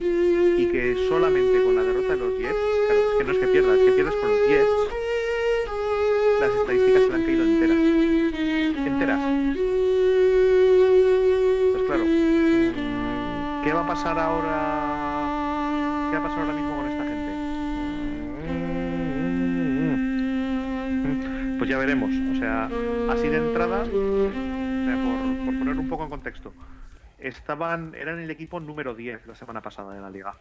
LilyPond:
\new Staff \with { instrumentName = "viola" } { \time 4/4 \tempo 4 = 74 f'4 fis'2 gis'4 | fis'4 gis'4 ais'4 gis'4~ | gis'16 fis'8 e'4. dis'8 cis'4 fis'16~ | fis'2~ fis'8. e'4 d'16~ |
d'1~ | d'2~ d'8. c'4~ c'16~ | c'1 | ais4. g8 c'2 | }